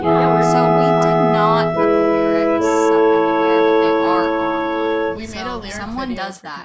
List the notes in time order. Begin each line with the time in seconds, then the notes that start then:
0.00 E3 B3 G#4 E5
1.74 G#3 E4 B4
2.58 A3 A4 C#5